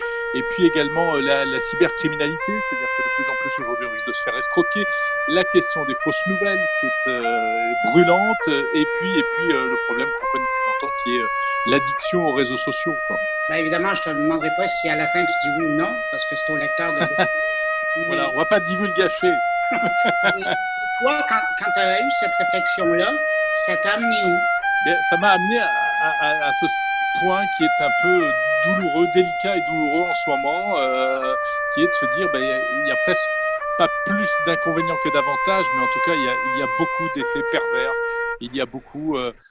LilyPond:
\new Staff \with { instrumentName = "trumpet" } { \time 4/4 \tempo 4 = 50 ais'2 c''4 d''4~ | d''4 dis''4 f''4 ais'4~ | ais'8 c''8 cis''4 dis''2 | f''4 dis''2. |
f''4 fis''4 f''4 dis''4 | f''8 g''8 gis''4 g''4 f''8 dis''8 | f''2 d''4 dis''4 | d''4 c''2 ais'4 | }